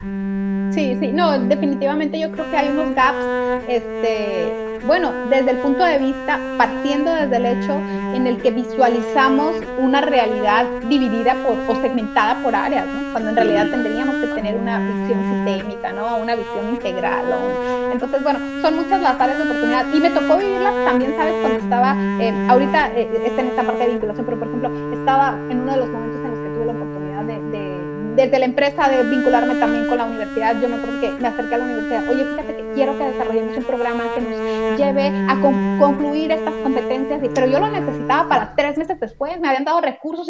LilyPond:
\new Staff \with { instrumentName = "cello" } { \time 4/4 \tempo 4 = 50 g2 c'8 b8 a4 | b4 c'4 g4 a4 | b4 c'4 cis'4 d'4 | g4 ais4 b4 cis'4 |
d'8 cis'8 b8 a8 g4 a4 | d1 | d'4 cis'4 d'4 a4 | ais8 a8 g4 a4 d4 | }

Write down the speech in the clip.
Sí, sí, no, definitivamente yo creo que hay unos gaps este, bueno, desde el punto de vista, partiendo desde el hecho en el que visualizamos una realidad dividida por o segmentada por áreas, ¿no? Cuando en realidad tendríamos que tener una visión sistémica, ¿no? Una visión integral. O Entonces, bueno, son muchas las áreas de oportunidad y me tocó vivirlas también, ¿sabes? Cuando estaba, eh, ahorita eh, está en esta parte de vinculación, pero por ejemplo, estaba en uno de los momentos en los que tuve la oportunidad de, de, desde la empresa, de vincularme también con la universidad. Yo me acuerdo que me acerqué a la universidad, oye, fíjate que quiero que desarrollemos un programa que nos lleve a concluir estas competencias, pero yo lo necesitaba para tres meses después, me habían dado recursos